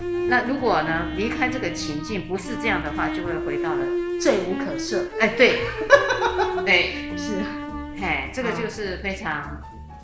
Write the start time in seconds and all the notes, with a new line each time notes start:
0.00 F4
0.40 D#4
2.44 D4
2.86 D#4
3.26 F4
4.47 C#4
4.69 E4
4.88 F4
5.11 A4
5.31 A#4
5.73 A4
5.89 G4
6.13 F#4
6.91 D4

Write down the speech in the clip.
那如果呢，离开这个情境不是这样的话，就会回到了罪无可赦。哎，对，对，是，嘿，这个就是非常。